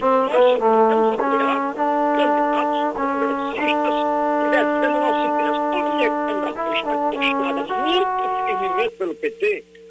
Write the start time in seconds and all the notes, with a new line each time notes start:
0.00 C4
0.32 B3
0.59 A3
1.20 C#4
1.76 D4
2.96 C#4
3.59 D4
6.55 E4
6.84 D4
7.14 C#4
7.68 F#4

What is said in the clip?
Então, nós só podemos apoiar candidatos progressistas que defendam nossa ideia. Como a minha candidatura está postada muito firmemente pelo PT,